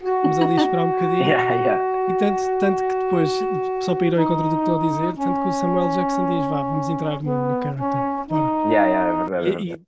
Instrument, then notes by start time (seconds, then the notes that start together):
saxophone
0.00 F#4
4.12 D#4
5.13 C#4
7.22 B3
7.74 C#4
8.26 D#4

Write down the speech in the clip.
vamos ali esperar um bocadinho. Yeah, yeah. E tanto, tanto que depois, só para ir ao encontro do que estou a dizer, tanto que o Samuel Jackson diz: vá, vamos entrar no, no character. Bora. Yeah, yeah, é verdade, é verdade.